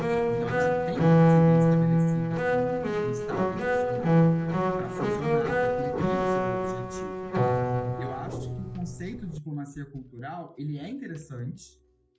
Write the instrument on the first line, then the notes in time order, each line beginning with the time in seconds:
double bass
0.00 A#3
0.49 B3
0.99 E3
2.37 B3
2.84 G#3
3.36 F#3
3.59 B3
4.03 E3
4.52 F#3
5.02 G#3
5.21 A#3
5.47 B3
6.00 F#3
7.36 B2